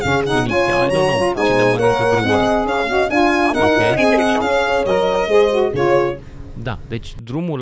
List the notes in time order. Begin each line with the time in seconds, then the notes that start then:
0.00 C#3 C#4 G#4 F5
0.25 D#4 F#5
0.45 C#4 F4 C#5 G#5
0.89 F#3 F#4 A#5
1.15 F4
1.35 G#3 D#4 C5 G#5
1.75 A#3 A#4 C#5 F#5
2.22 C4 G#4 D#5
2.64 C#4 C#5 F5
2.86 F#4 D#5
3.09 D4 F4 F5 G#5
3.52 D#4 A#4 D#5 F#5
3.78 C#4
3.96 C4 G#4 G#5
4.18 F#5
4.41 C#4 C#5 F5
4.85 F#3 A#4 D#5
5.27 G#3 G#4 C5
5.50 F#4
5.72 C#3 F4 G#4 C#5